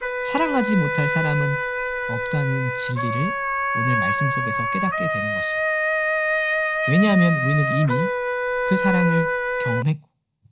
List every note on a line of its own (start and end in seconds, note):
0.00 2.95 B4
2.95 4.91 C#5
4.91 7.86 D#5
7.88 9.82 B4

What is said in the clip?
사랑하지 못할 사람은 없다는 진리를 오늘 말씀 속에서 깨닫게 되는 것입니다. 왜냐하면 우리는 이미 그 사랑을 경험했고